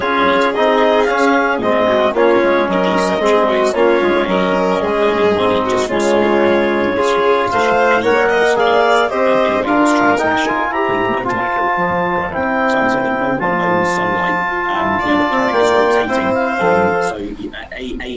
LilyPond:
<<
  \new Staff \with { instrumentName = "clarinet" } { \time 4/4 \tempo 4 = 112 cis''4 dis''4 f''4 dis''4 | cis''4 dis''2 cis''4 | dis''2. cis''4~ | cis''2 f''4 fis''4 |
f''4 dis''4 f''4 g''8 gis''8 | ais''4 a''2 g''4~ | g''4 a''2.~ | a''4 g''4. f''4. | }
  \new Staff \with { instrumentName = "violin" } { \time 4/4 gis'2.~ gis'8 fis'8 | f'4 ais'4 gis'8 fis'8 f'4 | ais'4 gis'4. fis'8 f'4~ | f'4 gis'4 c''4 cis''8 dis''8 |
d''4 c''4 ais'2 | c''1~ | c''1 | d''2 c''2 | }
  \new Staff \with { instrumentName = "trombone" } { \time 4/4 f'4 dis'4 cis'4 c'4 | cis'2 c'4 cis'4~ | cis'2 c'4 gis4~ | gis4 f'2 ais'4 |
gis'4 g'4 f'4 dis'8 f'8 | g'4 f'2 e'4~ | e'4 f'2.~ | f'2 e'4 a'4 | }
  \new Staff \with { instrumentName = "bassoon" } { \time 4/4 cis'4 c'4 cis'4 gis4 | ais8 gis8 fis4 gis4 ais8 gis8 | fis4 gis4 gis,4 cis4~ | cis2 a4 ais4~ |
ais4 c'4 d'4 dis'4 | e'4 f'4 f4 c'4~ | c'4 f2 f'8 e'8 | d'8 c'8 ais4 c'4 f4 | }
>>